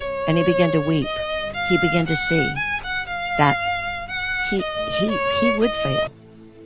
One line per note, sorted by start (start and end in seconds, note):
0.00 1.01 C#5
1.01 1.52 D#5
1.53 2.04 F5
2.06 2.55 F#5
2.55 2.80 G#5
2.83 3.06 F#5
3.06 4.07 F5
4.07 4.58 F#5
4.59 5.08 D#5
5.08 5.59 C#5
5.61 6.07 D#5